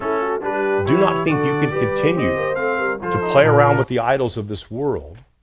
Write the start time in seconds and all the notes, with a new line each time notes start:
0.00 A3 C#4 E4 A4
0.21 F#4
0.41 G3 D4 G4 B4
0.85 E3 E4 C#5
1.25 D3 F#4 A4 D5
1.70 G3 G4 B4
2.14 C4 C5 D#5
2.36 A#3
2.55 A3 C4 F5
2.77 G3 A#4
3.01 F3 F4 A4 C5
3.21 D#4
3.41 A#2 D4 F4 A#4